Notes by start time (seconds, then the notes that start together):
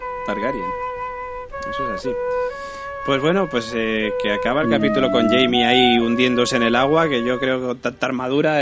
0.00 B4
1.51 C#5
2.03 B4
2.49 C#5
4.01 B4
4.51 C#5
4.77 D#5
4.99 E5
5.50 F#5
5.99 C#5